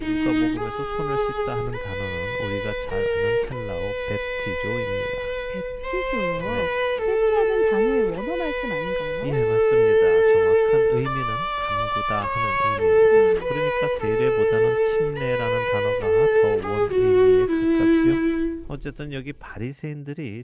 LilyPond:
\new Staff \with { instrumentName = "viola" } { \time 4/4 \tempo 4 = 103 dis'4 gis'2 b'4~ | b'4 ais'4 b'2~ | b'2 c''4 b'4 | a'2 b'2 |
a'2. d''4~ | d''4 cis''4 a'4 b'4 | a'2 b'4. a'8~ | a'8 gis'8 fis'4 e'2 | }